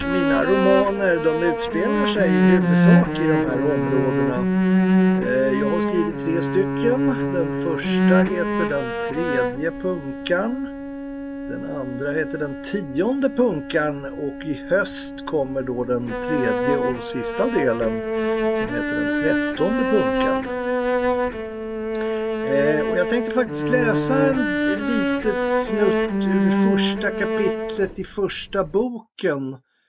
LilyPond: \new Staff \with { instrumentName = "cello" } { \time 4/4 \tempo 4 = 69 cis'8 c'8 ais4 gis8 fis8 f8 dis8 | cis4 fis4 gis4 cis4~ | cis4 fis8 gis8 ais8 b8 cis'4~ | cis'1~ |
cis'2~ cis'8 b4 ais8~ | ais8 a4 d'4 c'4 b8~ | b8 a2~ a8 d4 | d'8 cis'8 b8 a8 g4 a4 | }